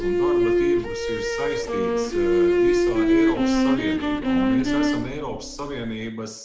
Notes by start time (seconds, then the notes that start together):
0.00 F4
0.84 A#4
1.67 A#3
2.11 F4
2.94 E4
3.35 C4
3.78 D#4
4.00 D4
4.23 C4
4.64 D4